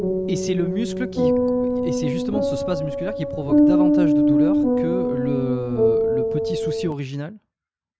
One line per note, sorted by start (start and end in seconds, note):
0.00 1.15 F#3
1.15 2.31 B3
2.32 3.47 C#4
3.49 4.63 D4
4.63 5.75 B3
5.75 6.90 A3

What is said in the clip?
Et c'est le muscle qui et c'est justement ce spasme musculaire qui provoque davantage de douleur que le le petit souci original?